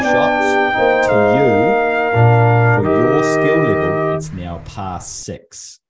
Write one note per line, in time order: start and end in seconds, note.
0.00 0.74 B3
0.00 0.73 D4
0.00 0.35 D5
0.00 1.08 G5
0.38 0.73 G4
0.73 1.08 A#3
0.73 2.12 D#4
0.73 1.41 C5
1.08 1.43 G#3
1.08 2.82 F5
1.41 2.13 A#3
1.41 4.20 A#4
2.14 2.80 A#2
2.14 2.83 D4
2.80 4.19 D#3
2.80 4.23 G4
2.80 4.23 D#5